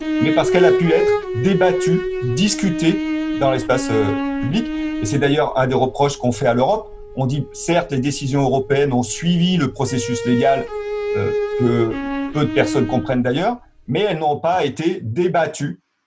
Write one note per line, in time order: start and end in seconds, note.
0.00 0.41 D#4
0.41 0.82 F#4
0.84 1.22 G#4
1.22 2.45 F#4
2.46 3.69 D#4
3.70 4.52 C#4
4.53 5.35 D#4
5.35 9.86 G#4
9.86 10.67 A#4
10.67 11.90 G#4
11.90 12.31 C#4
12.33 13.15 D#4